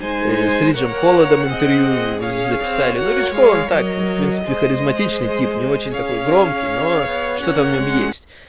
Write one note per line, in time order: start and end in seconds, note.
0.00 0.74 G#3
0.00 0.72 D#4
0.00 0.74 C5
0.00 0.72 G#5
0.72 1.45 A#3
0.72 1.46 A#4
0.72 1.48 C#5
0.72 2.20 F#5
1.45 2.19 C4
1.45 2.94 G#4
1.45 2.19 D#5
2.19 2.60 C#4
2.19 4.41 C#5
2.19 2.95 F5
2.62 2.96 C4
2.94 3.31 A#3
2.94 3.31 F#4
2.94 3.32 F#5
3.31 3.68 G#3
3.31 3.66 G#4
3.31 3.70 F5
3.66 4.44 F#3
3.66 4.40 A#4
3.66 5.92 D#5
4.44 5.92 G#3
4.44 7.39 G#4
4.44 5.90 C5
5.90 7.03 C#4
5.90 8.12 C#5
5.90 7.39 F5
7.05 7.42 B3
7.39 7.78 A#3
7.39 8.12 C#4
7.39 8.12 F#5
7.78 8.12 G#3